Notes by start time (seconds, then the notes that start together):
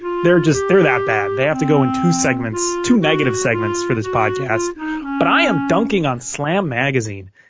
0.00 F4
0.50 G4
1.49 C4
2.50 F4
2.98 F#4
3.49 F4
4.00 F#4
4.47 F4
4.75 D#4
5.00 C#4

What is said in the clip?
they're just they're that bad. They have to go in two segments, two negative segments for this podcast. But I am dunking on Slam Magazine.